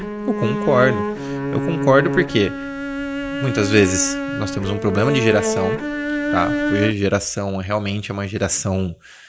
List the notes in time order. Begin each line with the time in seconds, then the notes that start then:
0.00 G#3
1.15 C#3
2.28 C#4
4.63 A3
5.79 D4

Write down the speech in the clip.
Eu concordo. Eu concordo porque muitas vezes nós temos um problema de geração, tá? Hoje a geração realmente é uma geração